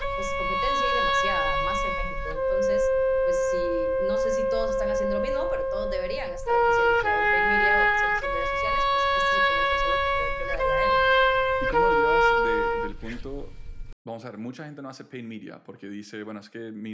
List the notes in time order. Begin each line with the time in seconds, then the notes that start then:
0.00 C#5
2.34 C5
6.46 A#4
7.03 G#4
8.22 C#5
10.58 C5
11.73 A#4